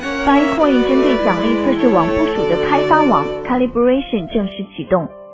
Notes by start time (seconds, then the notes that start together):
0.00 A#3 C#4 C#5 F#5
0.35 E5
0.58 B3 F#4 B4 D5
0.89 A3
1.17 G#3 E4
1.74 A3 A4 C#5
2.35 D3 F#4 D5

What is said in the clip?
Fi Coin 针对奖励测试网部署的开发网 Calibration 正式启动。